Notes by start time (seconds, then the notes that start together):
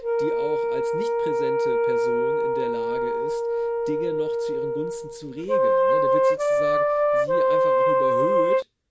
0.00 A#4
5.48 C5
6.36 D5
7.27 C5